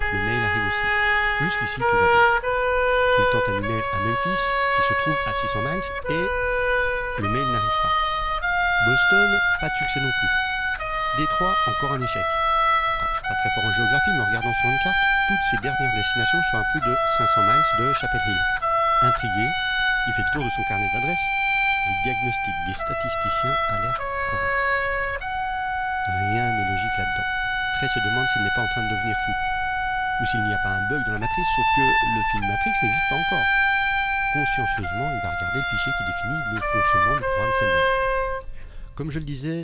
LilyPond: \new Staff \with { instrumentName = "oboe" } { \time 4/4 \tempo 4 = 50 gis'4. ais'8 b'4 cis''4~ | cis''4 b'4 dis''4 f''4 | fis''4 dis''4 e''4 fis''4 | g''4 fis''4 e''4 fis''8 e''8 |
fis''4 g''2 e''4 | cis''4 fis''2.~ | fis''2 a''4 g''4~ | g''4 f''4. d''8 c''4 | }